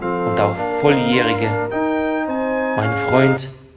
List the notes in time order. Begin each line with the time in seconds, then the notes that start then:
0.00 F3 C4 A4 F5
0.55 A#3 D4 A#4
0.86 C4 D#4
1.12 D4 F4
1.41 A#3 D4
1.70 D#4 G5
2.24 C4 C5 G#5
2.81 C#4 G#4 F5
3.12 C4 D#4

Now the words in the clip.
und auch volljährige. Mein Freund,